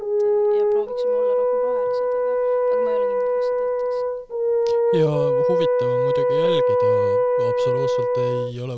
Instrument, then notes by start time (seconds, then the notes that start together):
horn
0.00 G#4
0.86 B4
4.29 A#4
5.12 B4